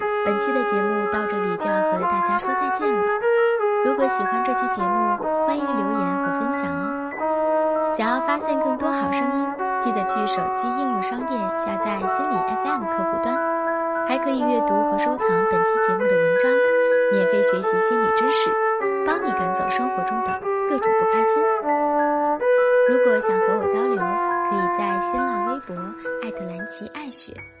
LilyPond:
\new Staff \with { instrumentName = "trombone" } { \time 4/4 \tempo 4 = 75 gis'2 dis'8 f'8 fis'8 gis'8 | ais'8 gis'8 fis'4 f'8 dis'8 cis'4~ | cis'4 dis'4 e'8 dis'8 cis'4 | fis'2 e'4 fis'4 |
e'2 d'4 a'4 | b'2 a'4. g'8 | fis'4. g'8 a'4 d'4 | b'4 a'8 g'8 f'2 | }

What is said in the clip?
本期的节目到这里就要和大家说再见了。如果喜欢这期节目，欢迎留言和分享哦。想要发现更多好声音，记得去手机应用商店下载心理 FM 客户端，还可以阅读和收藏本期节目的文章，免费学习心理知识，帮你赶走生活中的各种不开心。如果想和我交流，可以在新浪微博艾特蓝琪爱雪。